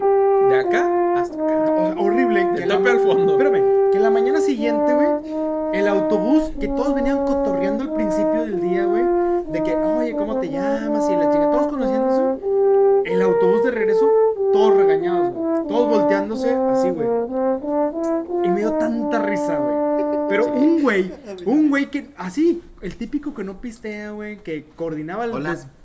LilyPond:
\new Staff \with { instrumentName = "horn" } { \time 4/4 \tempo 4 = 92 g'4 f'4 dis'4 f'4 | g'2. d'4 | dis'2 cis'2 | dis'4 f'4. dis'4 d'16 c'16 |
cis'8 d'4. c'4 g'4 | ais'4 a'4 g'4 f'8 e'8 | d'4 c'4 ais8 c'8 d'8 e'8 | f'8 dis'8 d'2. | }